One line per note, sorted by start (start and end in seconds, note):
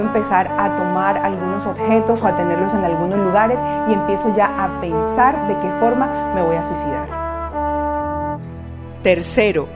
0.00 0.44 C#4
0.47 1.35 D4
1.36 1.76 C#4
1.76 2.20 A3
2.22 3.10 D4
3.12 3.53 E4
3.53 4.41 D4
4.42 4.86 C#4
4.86 5.31 A3
5.31 7.08 D4
7.10 7.52 E4
7.52 8.40 D4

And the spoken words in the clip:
empezar a tomar algunos objetos o a tenerlos en algunos lugares y empiezo ya a pensar de qué forma me voy a suicidar. Tercero,